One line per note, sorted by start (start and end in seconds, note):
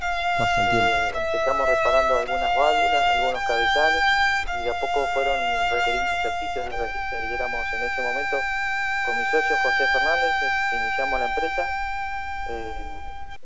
0.00 1.11 F5
1.14 2.25 E5
2.27 3.34 F5
3.34 4.45 G5
4.47 6.69 F5
6.71 13.36 G5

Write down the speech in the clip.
pasa el tiempo. Eh, empezamos reparando algunas válvulas, algunos cabezales, y de a poco fueron requeriendo servicios de registro y éramos en ese momento con mi socio José Fernández, eh, que iniciamos la empresa, eh,